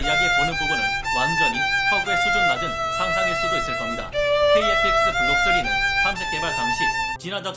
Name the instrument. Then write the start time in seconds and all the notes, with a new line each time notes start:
violin
0.02 F5
0.51 G5
1.04 A5
1.53 G5
2.05 F5
2.55 E5
4.13 D5
4.61 E5
5.12 F5
5.63 G5
6.15 A5